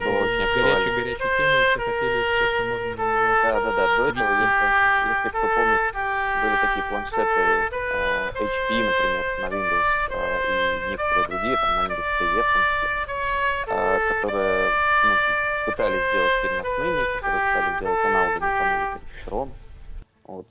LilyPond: \new Staff \with { instrumentName = "oboe" } { \time 4/4 \tempo 4 = 101 ais'2 c''4 ais'4~ | ais'4 a'4 ais'4 g'4~ | g'4 a'4 g'2 | a'4 b'4 c''2 |
d''4 c''4. d''8 e''4 | d''2 cis''4 a'4 | d''2~ d''8 c''4. | b'4 g'4 a'4 g'4 | }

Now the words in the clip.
была был очень актуальна. горячей горячей темы, и все хотели все, что можно на него. Да, да, да. До Свести. этого, если, если кто помнит, были такие планшеты а, HP, например, на Windows, а, и некоторые другие, там на Windows CE в том числе, а, которые ну, пытались сделать переносными, которые пытались сделать аналогами панели Crestron, вот,